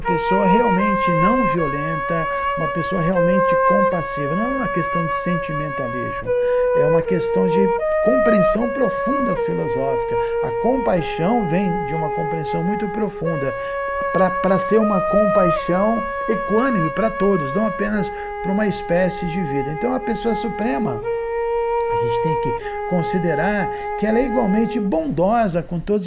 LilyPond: \new Staff \with { instrumentName = "flute" } { \time 4/4 \tempo 4 = 77 ais'4 c''4 cis''2 | c''4 cis''2. | b'4 ais'4 dis''4 cis''4 | ais'2 gis'2~ |
gis'4 cis''2 dis''4 | cis''2. gis'4~ | gis'2. ais'4~ | ais'4 gis'2. | }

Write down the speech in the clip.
pessoa realmente não violenta, uma pessoa realmente compassiva. Não é uma questão de sentimentalismo, é uma questão de compreensão profunda filosófica. A compaixão vem de uma compreensão muito profunda para ser uma compaixão equânime para todos, não apenas para uma espécie de vida. Então, a pessoa suprema, a gente tem que considerar que ela é igualmente bondosa com todos